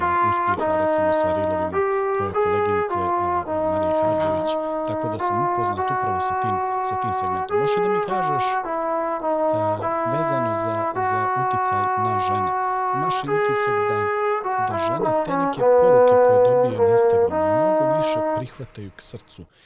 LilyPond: \new Staff \with { instrumentName = "trombone" } { \time 4/4 \tempo 4 = 104 f'4 dis'2 g'4 | gis'4 f'4 dis'2~ | dis'4 f'4 fis'2~ | fis'4 gis'4 fis'4 e'4 |
dis'4 e'2 fis'4~ | fis'2. gis'4~ | gis'4 fis'8 e'8 dis'8 cis'8 b4~ | b4 ais4 dis'2 | }